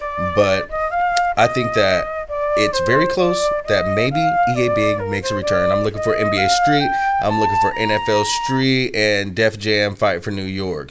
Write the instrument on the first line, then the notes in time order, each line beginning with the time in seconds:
flute
0.00 D5
0.69 D#5
0.90 F5
1.36 D#5
2.28 D5
2.72 C5
3.18 D5
3.64 D#5
4.10 F5
4.55 D5
4.99 A#4
5.21 C5
5.41 D5
5.93 D#5
6.36 F5
6.79 G5
7.29 A5
7.71 A#5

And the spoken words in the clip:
But I think that it's very close that maybe EA Big makes a return. I'm looking for NBA Street. I'm looking for NFL Street and Def Jam Fight for New York.